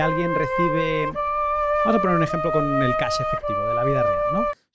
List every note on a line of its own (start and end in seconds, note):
0.00 1.12 C5
1.13 2.26 D5
2.26 3.40 D#5
3.42 4.53 D5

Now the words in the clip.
alguien recibe. Vamos a poner un ejemplo con el cash efectivo de la vida real, ¿no? O